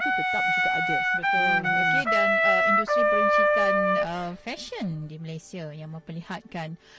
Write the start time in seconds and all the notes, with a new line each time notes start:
0.00 F#5
1.22 G5
1.63 F#5
2.05 E5
2.87 D5